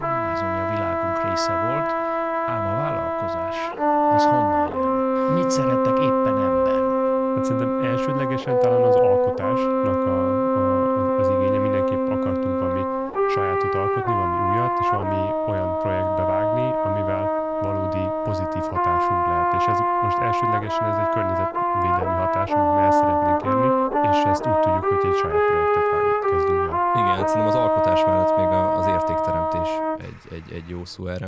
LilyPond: \new Staff \with { instrumentName = "trombone" } { \time 4/4 \tempo 4 = 64 e'1 | d'4 c'2.~ | c'4 b4 c'2~ | c'2 g'4 f'4 |
dis'1 | f'2 e'4 f'8 e'8 | d'4 c'8 d'8 dis'8 g'8 gis'4 | g'8 f'8 dis'2. | }